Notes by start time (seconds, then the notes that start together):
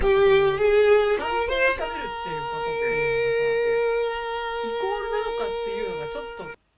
0.01 G4
0.58 G#4
1.20 A#4
1.48 C5
1.79 A#4